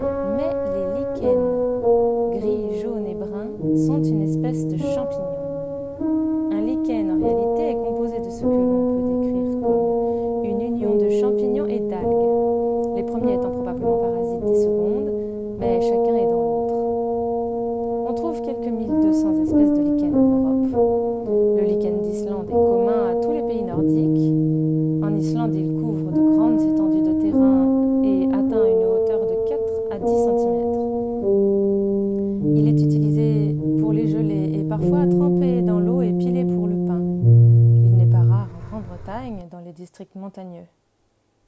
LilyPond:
\new Staff \with { instrumentName = "tuba" } { \time 4/4 \tempo 4 = 50 cis'4 b8 ais8 gis4 dis4 | cis'4 dis'4 ais4 b4 | ais4 gis4 ais4 b8 ais8 | gis4 ais2~ ais8. dis'16~ |
dis'16 d'8 c'8 ais8 gis4 ais4 dis16~ | dis4.~ dis16 dis'4 c'4 a16~ | a4 ais4 g4 d4 | dis4 f2 ais,4 | }